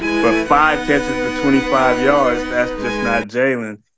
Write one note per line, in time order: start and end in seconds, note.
0.00 0.25 G#3
0.00 0.46 E4
0.00 3.24 B4
0.00 0.45 G#5
0.25 0.46 A3
0.45 2.76 B3
0.45 3.24 D#4
0.45 2.75 F#5
2.76 3.22 G#3
2.76 3.24 G#5